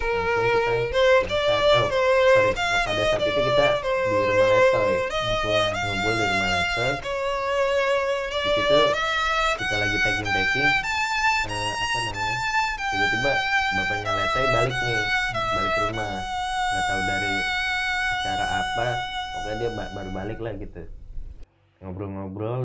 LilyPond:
\new Staff \with { instrumentName = "violin" } { \time 4/4 \tempo 4 = 94 ais'4. c''8 d''4 c''4 | f''8 dis''8 d''4 c''2 | dis''4 f''2 cis''4~ | cis''4 d''4 e''4 fis''4 |
g''4 a''4 ais''4 a''4 | g''2 e''4 fis''4 | e''4 fis''2.~ | fis''1 | }